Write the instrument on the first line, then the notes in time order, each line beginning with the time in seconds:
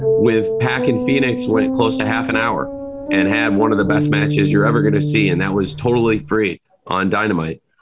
tuba
0.00 A3
0.76 B3
1.52 C4
2.30 C#4
3.06 D4
3.84 D3